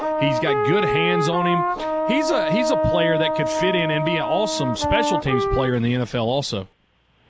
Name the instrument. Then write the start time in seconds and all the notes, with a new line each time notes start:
trombone
0.00 D#4
0.45 G#4
1.32 F4
1.78 D#4
4.79 D4
5.28 G4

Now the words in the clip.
He's got good hands on him. He's a, he's a player that could fit in and be an awesome special teams player in the NFL also.